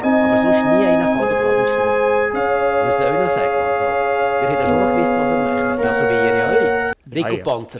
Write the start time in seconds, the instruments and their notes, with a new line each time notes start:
0.00 tuba C4, trombone D#4, horn D#5, trumpet G#5
1.16 tuba G#3, trombone G#4, horn C5
2.33 tuba C#4, horn C#5, trumpet F5
4.65 tuba B3
5.77 tuba A#3, trombone A#4, trumpet F#5